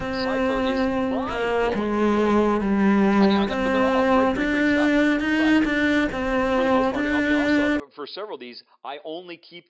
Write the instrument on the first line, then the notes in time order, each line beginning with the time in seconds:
cello
0.00 C4
1.28 A#3
1.74 G#3
2.60 G3
3.48 C4
4.36 D4
5.20 D#4
5.64 D4
6.12 C4
6.94 D4